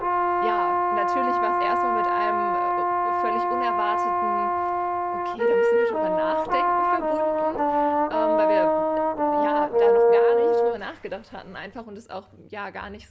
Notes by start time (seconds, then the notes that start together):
0.00 F4
5.38 A#4
5.92 D#4
6.49 F4
7.00 D#4
7.57 D4
8.11 D#4
9.16 D4
9.70 A#3